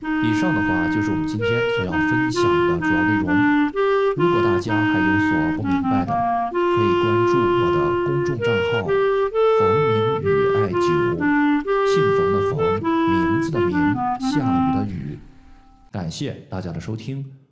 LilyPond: \new Staff \with { instrumentName = "clarinet" } { \time 4/4 \tempo 4 = 129 dis'2. ais'4 | dis'4 f'4 dis'4 d'4 | g'4 f'4 dis'2 | cis'8 c'8 ais4 f'2~ |
f'2 ais'4 g'4 | a'2 g'4 f'4 | d'4 g'2 a'8 e'8~ | e'4 f'8 d'8 b8 c'16 d'16 c'4 | }